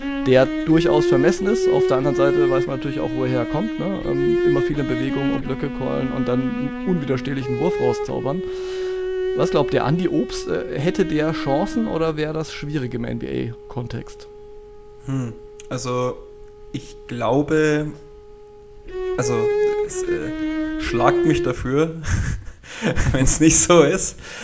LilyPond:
\new Staff \with { instrumentName = "viola" } { \time 4/4 \tempo 4 = 89 cis'8 dis'8 f'4 fis'4 f'4 | dis'2 f'4 dis'8 cis'8 | b2. gis'4 | fis'1 |
dis'2 gis'2~ | gis'1~ | gis'1 | fis'8 gis'4 fis'16 f'16 dis'4 f'4 | }